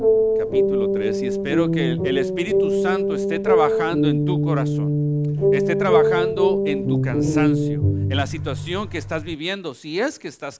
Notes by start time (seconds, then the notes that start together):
0.00 A3
0.51 G3
1.49 E3
1.98 F#3
2.49 G3
3.44 A3
3.90 D3
5.40 G3
5.87 A3
6.36 G3
6.85 C3
7.11 D3
7.24 D#3
7.32 D3
7.80 G2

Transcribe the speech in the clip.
capítulo 3. Y espero que el Espíritu Santo esté trabajando en tu corazón, esté trabajando en tu cansancio, en la situación que estás viviendo, si es que estás